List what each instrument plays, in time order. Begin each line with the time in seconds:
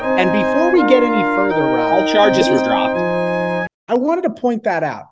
0.00 tuba C4, trombone D#4, horn C5, trumpet G#5
0.74 tuba D4, trombone F4, horn A#4, trumpet F5
1.48 trombone D#4, tuba D#4, trumpet G5
2.22 tuba C4, horn C5
2.93 tuba F3, trumpet G#5